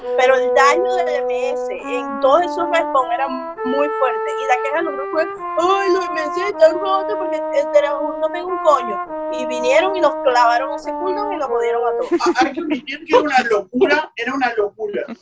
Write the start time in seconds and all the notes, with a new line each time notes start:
0.00 B3
1.82 C#4
2.40 D4
2.98 E4
3.57 A4
4.77 G4
5.37 F4
6.52 D#4
8.48 F4
9.07 D#4
10.83 D4
11.47 A#3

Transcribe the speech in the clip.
Pero el daño del MS en todos esos respawn era muy fuerte. Y la queja de los grupos fue: ¡Ay, los MS están rotos porque el Terahur no pega un coño! Y vinieron y nos clavaron ese cooldown y nos jodieron a todos. A- Hay que admitir que era una locura, era una locura.